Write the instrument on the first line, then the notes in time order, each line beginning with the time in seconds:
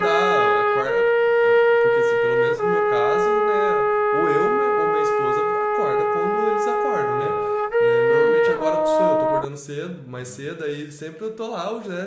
trombone
0.00 G#4
0.85 A#4
2.58 G#4
7.71 A#4
8.58 D#4